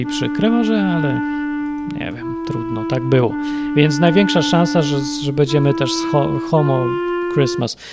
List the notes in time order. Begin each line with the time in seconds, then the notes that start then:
0.00 D4
2.17 E4
3.25 D4
5.45 E4
6.53 F4